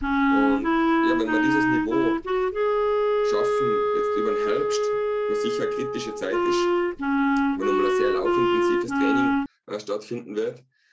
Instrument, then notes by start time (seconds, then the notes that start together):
clarinet
0.01 C#4
0.61 E4
1.25 D#4
1.87 E4
2.24 F#4
2.51 G#4
6.30 F4
6.99 C#4
7.58 F#4
8.22 F4
8.87 C#4